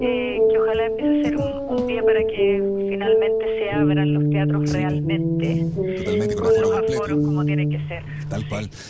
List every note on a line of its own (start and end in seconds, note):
0.00 0.34 B3
0.34 1.00 A3
1.00 1.33 D4
1.35 1.68 C#4
1.69 1.99 B3
1.99 2.33 A3
2.36 3.03 G3
3.03 3.70 A3
3.72 5.03 D3
5.03 5.71 E3
5.75 6.04 F#3
6.04 6.38 G#3
6.40 7.07 A3
7.07 7.74 D3